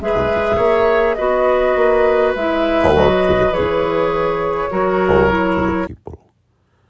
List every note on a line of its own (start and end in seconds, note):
0.00 0.57 G#3
0.00 1.17 G#4
0.00 0.56 B4
0.00 1.14 E5
0.56 1.15 A#3
0.56 1.15 C#5
1.14 1.75 B3
1.14 2.35 F#4
1.14 4.70 B4
1.14 2.32 D#5
1.75 2.34 A#3
2.35 2.93 G#3
2.35 2.92 E4
2.35 2.94 E5
2.92 3.50 F#3
2.92 3.51 F#4
2.92 3.53 D#5
3.50 4.67 E3
3.50 4.70 G#4
3.50 5.87 C#5
4.70 5.87 F#3
4.70 5.27 F#4
4.70 5.87 A#4
5.27 5.86 E4